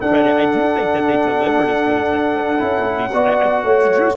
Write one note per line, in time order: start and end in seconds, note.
0.00 2.60 D4
0.00 2.57 D4
0.00 3.10 A4
0.00 4.14 F#5
2.57 3.13 C#4
2.57 3.09 E4
3.13 3.63 B3
3.13 4.15 F#4
3.13 3.64 D5
3.63 4.15 A3
3.63 4.15 C#5